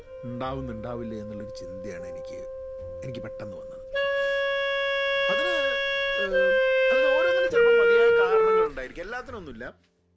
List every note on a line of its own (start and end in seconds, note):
0.00 3.93 C5
3.93 6.30 C#5
6.30 7.49 C5
7.52 8.28 A#4
8.28 8.68 A4